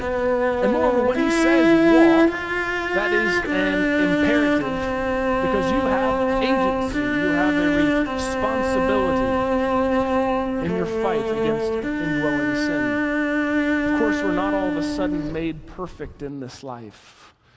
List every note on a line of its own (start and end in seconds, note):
0.00 1.14 B3
1.14 2.28 E4
2.28 3.44 F4
3.46 4.60 D4
4.60 6.91 C4
6.92 8.06 D4
8.06 10.65 C4
10.67 11.82 A3
11.82 15.28 D4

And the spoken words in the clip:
And moreover, when he says walk, that is an imperative because you have agency, you have a responsibility in your fight against indwelling sin. Of course, we're not all of a sudden made perfect in this life.